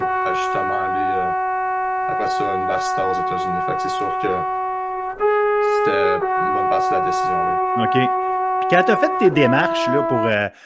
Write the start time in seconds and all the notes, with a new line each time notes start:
0.00 F#4
5.19 G#4
6.21 F#4
9.32 E4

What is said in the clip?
euh, justement aller après ça universitaire aux États-Unis. Fait que c'est sûr que c'était une bonne partie de la décision, oui. OK. Puis quand tu as fait tes démarches là, pour, euh,